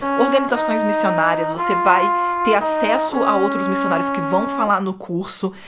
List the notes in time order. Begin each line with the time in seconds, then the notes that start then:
0.00 C#4
0.53 D#4
1.57 F4
2.59 D#4
3.13 C#4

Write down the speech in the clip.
organizações missionárias, você vai ter acesso a outros missionários que vão falar no curso,